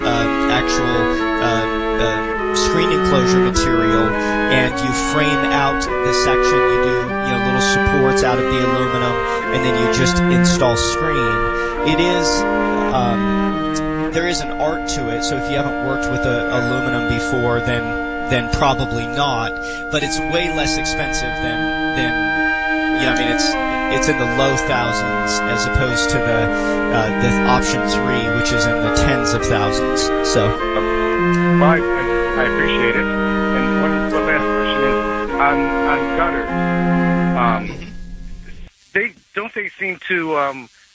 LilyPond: <<
  \new Staff \with { instrumentName = "oboe" } { \time 4/4 \tempo 4 = 51 cis''2 dis''4 e''8 gis''8 | fis''4 d''4 g''4 dis''4 | f''4 d''4 ais'4 dis''4 | f''1~ |
f''4 g''2.~ | g''4 f''2 g''8 f''8~ | f''4 dis''2 cis''4 | dis''4 c''4 ais'4 gis'4 | }
  \new Staff \with { instrumentName = "trumpet" } { \time 4/4 gis'4 a'2 b'4 | cis''4 b'4 d''4 c''4~ | c''4 ais'4 f'4 ais'4~ | ais'1~ |
ais'1 | c''2 ais'2~ | ais'8 gis'8 g'4 c''4 ais'4~ | ais'4 gis'4 f'2 | }
  \new Staff \with { instrumentName = "viola" } { \time 4/4 e'2 fis'4 e'8 dis'8 | cis'4 fis'4 g'2 | f'2 d'4 dis'4 | d'1~ |
d'4 dis'2.~ | dis'2 d'4 dis'4 | d'4 dis'4 f'2 | dis'2 cis'4 c'4 | }
  \new Staff \with { instrumentName = "cello" } { \time 4/4 cis'8 b8 a4 gis8 fis8 gis4 | ais4 b4 g4 c'8 ais8 | a8 f8 ais4. gis8 g8 dis8 | ais1~ |
ais4 dis2 dis'8 d'8 | c'8 ais8 gis4 ais8 gis8 g8 gis8 | ais4 c'8 ais8 a8 f8 ais8 gis8 | g4 gis4 ais4 f4 | }
>>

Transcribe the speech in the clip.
um, actual. Um, um, screen enclosure material and you frame out the section you do you know little supports out of the aluminum and then you just install screen it is um, there is an art to it. So if you haven't worked with a, aluminum before, then then probably not. But it's way less expensive than than you know, I mean, it's it's in the low thousands as opposed to the uh, the option three, which is in the tens of thousands. So, well, I, I I appreciate it. And one one last question is on on gutters. Um, mm-hmm. They don't they seem to um,